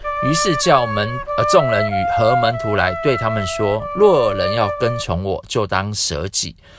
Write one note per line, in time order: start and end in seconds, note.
0.03 0.62 D5
0.62 1.25 C#5
1.26 1.58 D5
1.58 1.89 E5
1.89 2.51 F5
2.51 3.78 E5
3.78 5.04 D5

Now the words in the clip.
于是叫门呃众人与和门徒来对他们说：若有人要跟从我，就当舍己